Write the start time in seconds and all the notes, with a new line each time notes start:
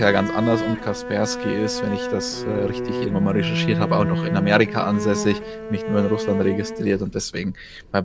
0.00 E4
0.78 B3
2.31 B2
3.09 E3
4.64 G#3
5.40 A3